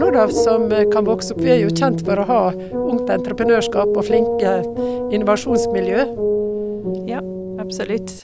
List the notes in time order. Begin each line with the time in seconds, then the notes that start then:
0.00 B3
0.35 A#3
0.68 G#3
1.03 F#3
1.36 E3
2.05 F#3
2.71 B3
3.41 A#3
3.73 G#3
4.09 A#3
4.75 B3
5.48 A#3
6.16 G#3
6.83 F#3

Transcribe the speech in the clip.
nå, da, som eh, kan vokse opp? Vi er jo kjent for å ha ungt entreprenørskap og flinke innovasjonsmiljø. Absolutt.